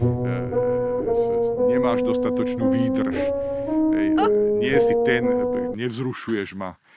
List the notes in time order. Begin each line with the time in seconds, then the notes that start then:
0.00 B2
0.51 B3
1.06 A#3
1.57 B3
2.59 C4
3.14 C#4
3.67 D#4
4.19 G#3
4.72 A#3
5.22 B3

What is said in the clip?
E, e, nemáš dostatočnú výdrž. Ej, no. e, nie si ten, nevzrušuješ ma.